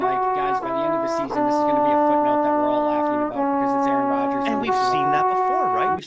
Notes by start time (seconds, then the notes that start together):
0.00 F#4
0.62 E4
1.33 D4
3.33 C#4
4.66 F#4